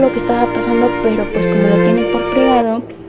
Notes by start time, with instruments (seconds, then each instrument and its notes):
0.00 cello A#2, viola D4, violin F4 A#4
1.30 cello F3, viola F4, violin A4 C5
1.96 cello A#3, violin A#4 D5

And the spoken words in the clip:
lo que estaba pasando, pero pues como lo tiene por privado,